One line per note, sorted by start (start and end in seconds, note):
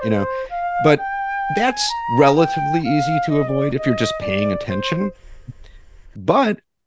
0.00 0.47 C5
0.49 0.95 F5
0.97 1.66 G5
1.67 1.88 G#5
1.88 2.34 A#5
2.35 2.82 G5
2.84 3.28 F5
3.28 3.49 D#5
3.49 3.72 D5
3.75 4.20 D#5
4.20 4.66 D5
4.67 5.14 C5